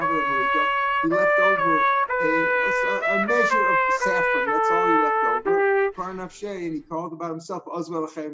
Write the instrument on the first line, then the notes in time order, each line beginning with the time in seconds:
trumpet
0.00 C#5
1.10 D5
1.57 C#5
2.09 B4
3.01 E5
3.27 D5
3.50 C5
4.00 B4
4.46 A4
5.45 G4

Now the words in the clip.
left over a, a, a, measure of saffron. That's all he left over. And he called about himself.